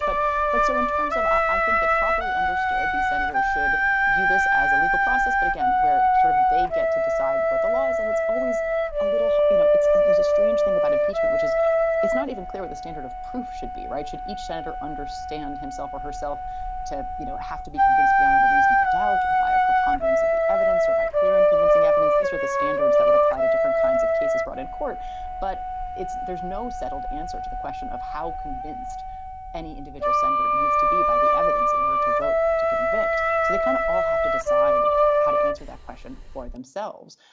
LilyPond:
\new Staff \with { instrumentName = "flute" } { \time 4/4 \tempo 4 = 54 d''4 e''4 fis''4 g''4~ | g''4 fis''4 e''2 | d''2 e''4 fis''4~ | fis''1 |
g''4 fis''4 e''4 d''4 | cis''8 d''8 e''4 fis''2~ | fis''2. d''4~ | d''4 e''2 d''4 | }